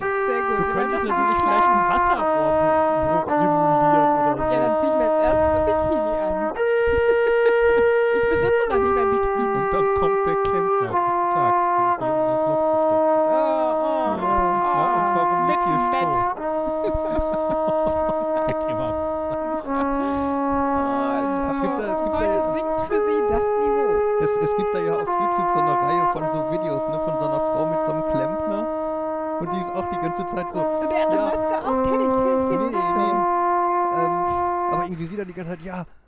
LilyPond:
\new Staff \with { instrumentName = "trombone" } { \time 4/4 \tempo 4 = 55 g'4 f'4 dis'4 d'4 | dis'2 ais'2 | g'2 f'4 dis'4~ | dis'4 f'2 dis'4~ |
dis'2 cis'2 | dis'4 gis'2 f'4 | dis'2. f'4 | dis'4 c'4 f'2 | }